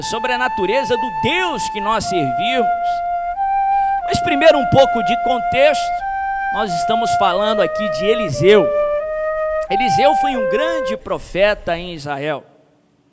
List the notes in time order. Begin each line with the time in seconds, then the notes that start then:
0.00 A5
2.01 F5
3.34 G5
4.00 F5
5.99 G5
6.66 F5
7.30 D#5
8.32 D5
8.99 D#5
9.68 G5
10.33 C5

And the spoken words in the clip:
sobre a natureza do Deus que nós servimos. Mas primeiro um pouco de contexto, nós estamos falando aqui de Eliseu. Eliseu foi um grande profeta em Israel,